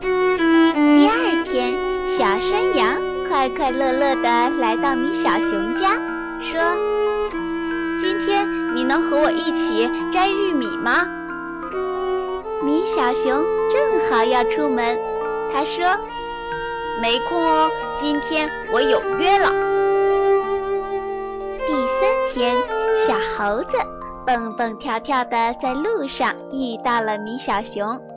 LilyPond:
\new Staff \with { instrumentName = "violin" } { \time 4/4 \tempo 4 = 82 fis'8 e'8 d'8 e'8 fis'2~ | fis'4 e'2.~ | e'4 gis'4 e'2~ | e'1 |
fis'4 a'2.~ | a'2 ais'2~ | ais'4. a'8 g'2~ | g'4. c''4 b'8 a'4 | }